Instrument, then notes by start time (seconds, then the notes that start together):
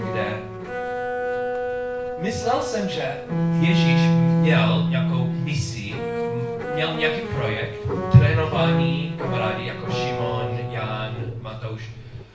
double bass
0.00 F#3
0.66 B3
3.29 E3
5.95 A#3
6.62 B3
6.92 A#3
7.23 G#3
7.94 F#3
8.54 E3
9.24 F#3
9.88 B2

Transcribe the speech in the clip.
kde. Myslel jsem, že Ježíš měl nějakou misi, měl nějaký projekt, trénování kamarádi jako Šimon, Jan, Matouš.